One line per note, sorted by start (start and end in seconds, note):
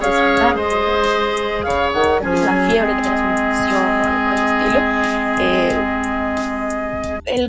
0.00 0.55 C#4
0.00 2.19 G#4
0.00 0.55 C#5
0.00 0.57 F5
0.55 1.66 G#3
0.55 1.65 C5
0.55 1.62 D#5
1.62 1.94 C#3
1.62 2.20 C#5
1.62 1.90 F5
1.92 2.21 D#3
1.92 2.20 F#5
2.20 2.49 F3
2.20 2.77 C#4
2.20 7.20 G#4
2.20 2.76 G#5
2.49 2.77 F#3
2.77 7.20 G#3
2.77 7.20 C4
2.77 7.20 D#5